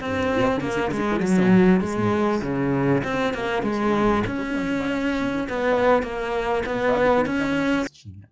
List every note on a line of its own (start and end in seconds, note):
0.00 0.60 C4
0.60 0.90 A#3
0.91 1.20 G#3
1.20 1.80 F#3
1.80 2.41 G#3
2.42 3.02 C#3
3.04 3.33 C4
3.33 3.62 A#3
3.62 4.23 G#3
4.26 5.47 C#4
5.48 6.02 B3
6.02 6.63 A#3
6.65 7.25 B3
7.25 7.86 C#4